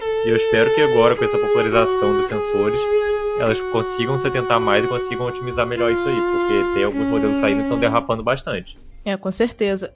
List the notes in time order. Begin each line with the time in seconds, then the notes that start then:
0.00 A4
1.16 G#4
1.72 F#4
2.30 G#4
3.47 F#4
5.75 F4
6.91 C#4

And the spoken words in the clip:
e eu espero que agora, com essa popularização dos sensores, elas consigam se atentar mais e consigam otimizar melhor isso aí, porque tem alguns modelos saindo que estão derrapando bastante. É, com certeza.